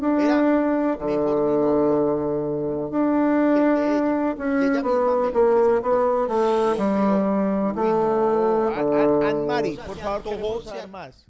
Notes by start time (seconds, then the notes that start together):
0.00 D4
0.98 D3
2.90 D4
4.38 C#4
4.82 B3
5.33 A#3
5.82 B3
6.27 A3
6.77 G3
7.75 A3
8.74 D3